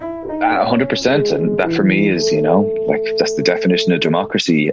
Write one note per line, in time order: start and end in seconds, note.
0.00 0.26 E4
0.28 0.51 D#4
0.51 1.05 C#4
1.08 1.62 G#3
1.63 2.14 E3
2.14 4.30 A3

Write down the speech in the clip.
A hundred percent, and that for me is, you know, like that's the definition of democracy.